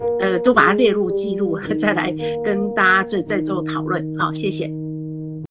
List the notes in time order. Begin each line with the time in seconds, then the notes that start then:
0.00 A#3
0.55 G#3
1.07 G3
1.64 D#3
2.18 A#3
3.25 D#3